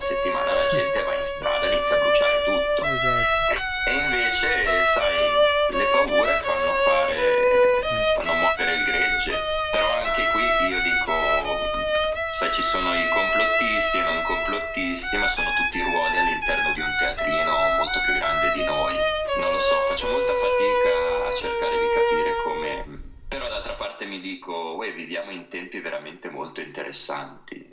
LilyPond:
\new Staff \with { instrumentName = "violin" } { \time 4/4 \tempo 4 = 84 cis''2 d''2 | e''4 fis''4. e''8 d''4 | cis''8 d''16 e''16 cis''4 b'4 dis''8 e''8 | fis''4 dis''4 e''4 fis''8 e''8 |
dis''4 e''2.~ | e''4 fis''8 gis''8 a''4 gis''8 fis''8 | e''4 fis''8 e''8 dis''4 cis''4 | b'2 ais'2 | }